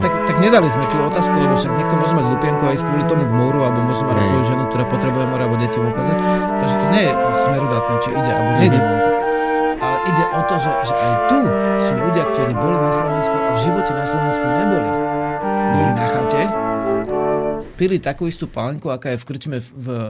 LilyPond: <<
  \new Staff \with { instrumentName = "flute" } { \time 4/4 \tempo 4 = 109 e''4 cis''4 d''4 cis''4 | b'2 cis''2~ | cis''2~ cis''8. d''4 e''16~ | e''8. f''4 d''4 g''4 f''16~ |
f''8. g''4 a''4 g''4 f''16~ | f''8. e''2 d''4 e''16~ | e''8. f''2.~ f''16 | g''4 f''8 e''4. d''4 | }
  \new Staff \with { instrumentName = "saxophone" } { \time 4/4 b'4 a'4. gis'8 a'4~ | a'4 gis'4 a'2~ | a'2.~ a'8. ais'16~ | ais'8. c''4 ais'2~ ais'16~ |
ais'4.~ ais'16 a'4 d''8 cis''8 d''16~ | d''4.~ d''16 cis''4 a'4~ a'16~ | a'1 | ais'4 a'4. g'8 fis'4 | }
  \new Staff \with { instrumentName = "trombone" } { \time 4/4 e'2 d'4 e'4 | fis'4 e'2.~ | e'2~ e'8. d'4~ d'16~ | d'8. c'4 f'4 dis'4 ais16~ |
ais4.~ ais16 f'4. e'8 f'16~ | f'8. ais'4 a'8 g'8 f'4 e'16~ | e'8. d'2.~ d'16~ | d'2 cis'4 a4 | }
  \new Staff \with { instrumentName = "cello" } { \time 4/4 gis4 a8 gis8 fis4 e4 | d4 e4 a,2~ | a,8. g8 ais8 a4 fis4 g16~ | g8. a4 ais4 dis'4 d'16~ |
d'8. dis'4 f'4 ais4~ ais16~ | ais16 a8 g4 a4 d4 cis'16~ | cis'8. d'2~ d'16 d4 | g4 a4 a,4 d4 | }
>>